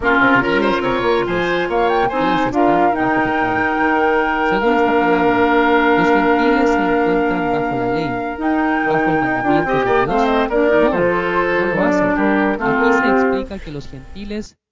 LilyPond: <<
  \new Staff \with { instrumentName = "flute" } { \time 4/4 \tempo 4 = 143 ais'2. gis''4 | f''8 g''8 gis''4 f''4 g''4~ | g''2. f''4~ | f''1~ |
f''1 | g''1 | f''8 dis''8 d''4 c''2 | d''4 ais'4 a'4 g'4 | }
  \new Staff \with { instrumentName = "oboe" } { \time 4/4 f'4 ais'8 c''8 cis''4 c''4 | cis''4 c''4 ais'2~ | ais'1~ | ais'1~ |
ais'1~ | ais'2. dis''8 d''8 | c''4 ais'4 a'2~ | a'4 g'4 f'2 | }
  \new Staff \with { instrumentName = "clarinet" } { \time 4/4 cis'4 f'2.~ | f'4 dis'4 f'4 dis'4~ | dis'2. d'4~ | d'1~ |
d'1 | dis'2~ dis'8 f'8 g'4 | c'4 d'8 dis'8 f'2 | d'2 c'2 | }
  \new Staff \with { instrumentName = "bassoon" } { \time 4/4 ais8 c'8 cis'4 c'8 ais8 f4 | ais4 c'4 d'4 dis'4~ | dis'4 dis2 ais4~ | ais1~ |
ais1 | dis'4 dis4 dis'8 d'8 c'8 ais8 | a4 ais4 f2 | fis4 g4 a8 ais8 c'4 | }
>>